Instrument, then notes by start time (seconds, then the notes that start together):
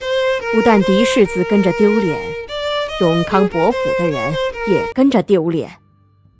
violin
0.00 C5
0.40 A#4
0.80 C5
1.23 A#4
2.48 D5
2.88 D#5
3.30 G#4
3.50 A#4
3.70 C5
4.11 C#5
4.32 C5
4.52 A#4